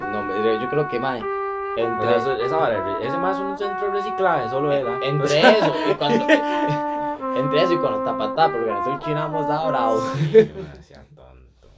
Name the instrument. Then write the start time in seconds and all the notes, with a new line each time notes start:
trombone
0.00 F#4
1.20 G4
1.80 F#4
2.39 G4
2.72 E4
3.02 C#4
3.61 F#4
4.82 G4
5.39 E4
6.00 D4
7.18 C4
8.39 G4
8.68 F4
9.02 E4
9.30 D4
9.62 C4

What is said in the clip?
No, me- yo creo que, mae, O entre, sea, eso- esa vara, ese más es un centro de reciclaje, solo él, ¿ah? entre eso y cuando, entre eso y cuando tapatá, porque organizó el chinamo estaba bravo. Sí, ma, sea